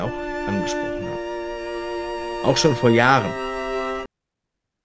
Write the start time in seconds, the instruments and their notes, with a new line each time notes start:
0.00 cello D4, viola F4, violin D5 A5
1.01 cello A#3, violin A#5
3.03 cello C4, viola G4, violin E5